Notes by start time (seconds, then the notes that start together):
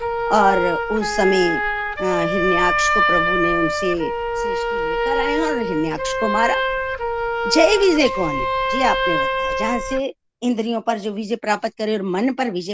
0.00 A#4
1.00 G#4
1.96 D5
3.98 A#4
5.97 C5
6.99 A#4
8.00 C5